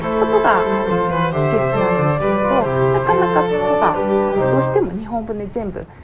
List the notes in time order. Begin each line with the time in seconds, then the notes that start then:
0.00 A3 E4 A4 C5
0.63 G3
0.88 F3 F4
1.10 E3 B4
1.31 D3 G4 C5 E5
1.55 C3
1.72 F3 A4 D5
1.96 D3
2.19 G3 G4 B4
2.42 F4
2.61 C3 E4 G4 C5
3.06 F3 F4 A4
3.50 F#3 D4 D5
3.93 G3 G4 B4
4.35 C3 D#4 C5